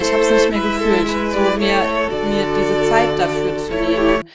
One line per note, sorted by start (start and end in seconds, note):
0.00 0.52 A3
0.00 2.08 E4
0.00 0.52 A4
0.00 0.50 C5
0.50 1.56 G#3
0.50 0.78 B4
0.50 1.29 E5
0.78 1.05 A4
1.07 1.59 B4
1.32 1.58 D5
1.56 2.08 A3
1.56 3.94 A4
1.56 2.10 C#5
2.08 3.69 D3
2.08 3.66 F#4
2.08 3.68 D5
3.70 4.22 A3
3.70 4.22 E4
3.70 4.22 C#5
3.94 4.20 G4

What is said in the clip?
Ich habe es nicht mehr gefühlt, so mir, mir diese Zeit dafür zu nehmen.